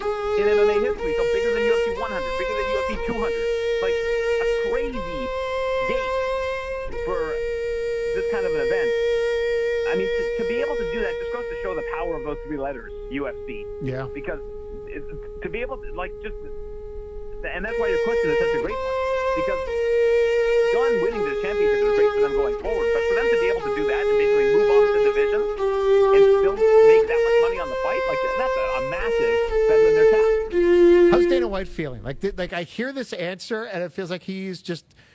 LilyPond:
\new Staff \with { instrumentName = "viola" } { \time 4/4 \tempo 4 = 61 gis'4 ais'4 c''4 ais'4~ | ais'4 c''2 ais'4~ | ais'1~ | ais'4 gis'2.~ |
gis'2 ais'4 c''4 | ais'4. gis'4. ais'4 | gis'2 g'4 a'8 ais'8 | c''4. ais'8 a'4 f'4 | }